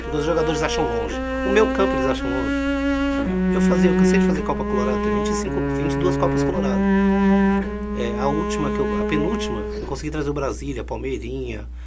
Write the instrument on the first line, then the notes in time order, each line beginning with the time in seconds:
cello
0.00 A#3
1.11 C4
2.18 C#4
3.25 F#3
4.37 G#3
5.45 C#3
6.53 G3
7.63 G#3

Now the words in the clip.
Porque os jogadores acham longe. O meu campo eles acham longe. É mesmo. Eu fazia, eu cansei de fazer Copa Colorado, tem 25, 22 Copas Colorado. É, a última que eu, a penúltima, eu consegui trazer o Brasília, Palmeirinha,